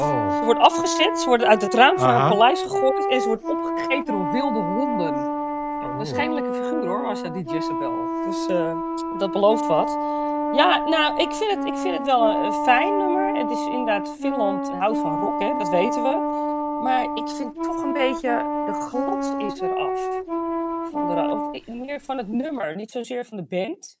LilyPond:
\new Staff \with { instrumentName = "saxophone" } { \time 4/4 \tempo 4 = 89 d'4 e'4 fis'2 | g'4 e'4 d'2~ | d'4 b2 e'4~ | e'2 d'2~ |
d'4 cis'4 d'2~ | d'4 cis'4 d'2~ | d'2 e'4 d'4 | cis'4 fis'4 e'4 d'4 | }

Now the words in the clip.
Oh. Ze wordt afgezet, ze wordt uit het raam van haar paleis gegooid en ze wordt opgegeten door wilde honden. Oh. Een schijnlijke figuur hoor, was dat die Jezebel. Dus eh, dat belooft wat. Ja, nou, ik vind het, ik vind het wel een, fijn nummer. Het is inderdaad, Finland houdt van rock, hè, dat weten we. Maar ik vind toch een beetje, de glans is eraf. Van de, of meer van het nummer, niet zozeer van de band.